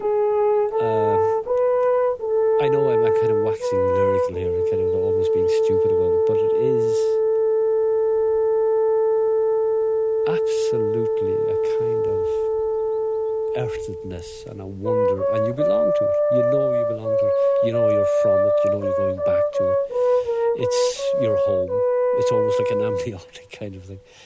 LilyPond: \new Staff \with { instrumentName = "horn" } { \time 4/4 \tempo 4 = 83 gis'4 a'4 b'4 a'4~ | a'4 b'4 a'2~ | a'1~ | a'1~ |
a'1~ | a'8 b'8 cis''8 d''2 cis''8~ | cis''8 d''4. cis''8 d''8 cis''8 b'8 | ais'8 b'8 cis''4 b'2 | }